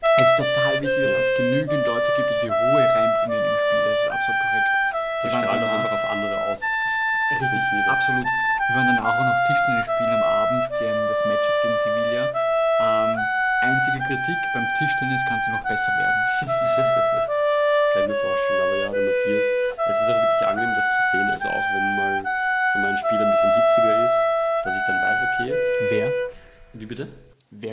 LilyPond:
\new Staff \with { instrumentName = "clarinet" } { \time 4/4 \tempo 4 = 73 e''8 d''8 c''4 d''4 e''4 | d''4 g''4 e''2 | a''4 g''4 a''8 g''8 f''4 | e''4 d''2 e''4 |
fis''4 g''2 fis''4 | e''4 d''4 cis''4 b'4 | e''4 fis''4 g''4 fis''4 | e''2 fis''4 b'4 | }